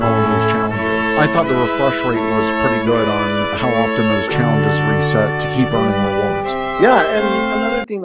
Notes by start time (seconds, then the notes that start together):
0.00 A2 C#4 E4 A4
0.69 A3 E4 A4 C#5
1.41 G#3 B4 E5
2.14 A3 A4 C#5
2.85 G#3 B4 D5
3.56 A3 A4 C#5
4.27 D3 F#4 D5
5.71 G3 G4 B4
6.43 C4 C5 E5
6.77 A#3
7.15 A3 C4 F5